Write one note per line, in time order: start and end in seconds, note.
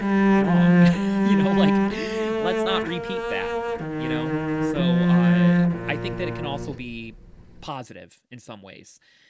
0.00 0.45 G3
0.45 0.93 F3
0.95 1.90 G3
1.90 2.86 A3
2.86 3.80 A#3
3.80 4.75 D#3
4.77 5.72 F3
5.73 6.68 A#2